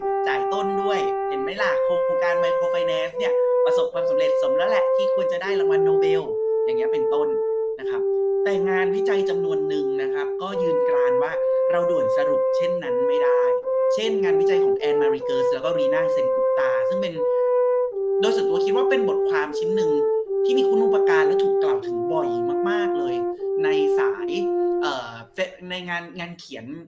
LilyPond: \new Staff \with { instrumentName = "horn" } { \time 4/4 \tempo 4 = 77 g'2 c''2 | b'4 c''2 g'4 | a'2 g'2~ | g'4. b'4 c''4.~ |
c''8 b'4 c''8 g'4 a'8 b'8 | c''2 b'4 g'4~ | g'4 a'4 g'2 | f'2 g'4 f'4 | }